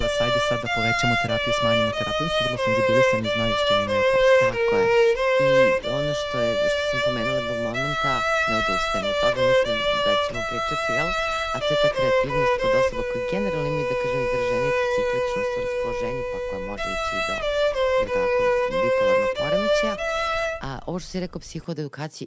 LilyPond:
\new Staff \with { instrumentName = "violin" } { \time 4/4 \tempo 4 = 93 d''4 f''4 d''4 dis''4 | c''4 d''4 c''4 ais'4 | c''4 d''2. | e''2 d''8 c''8 d''4 |
e''2 d''8 c''8 b'8 c''8 | b'1~ | b'2 e''4 d''8 c''8 | b'4 c''4 d''4 e''4 | }